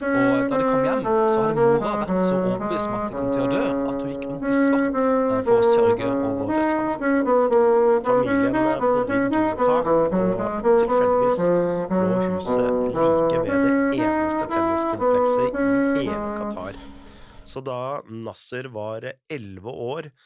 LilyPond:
\new Staff \with { instrumentName = "bassoon" } { \time 4/4 \tempo 4 = 116 cis'4 c'4 a4 ais8 gis8 | fis4 gis4 cis2~ | cis8 cis'4 c'4 ais4 cis8~ | cis8 dis'4 cis'8 b8 ais4 b8 |
cis'8 dis'8 b8 cis'8 dis'8 b8 e8 fis8 | gis8 ais8 b4 f4 fis4 | b,4 e4 cis'4 dis'4 | e'4 b4 cis'4 gis4 | }